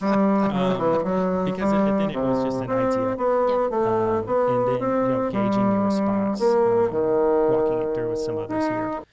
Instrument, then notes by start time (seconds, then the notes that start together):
bassoon
0.00 G3
0.53 F#3
0.77 E3
1.03 F#3
1.60 G3
2.12 C3
2.67 C4
3.17 B3
3.70 A3
4.26 B3
4.79 C4
5.32 G3
6.38 A#3
6.90 D#3
8.48 D#4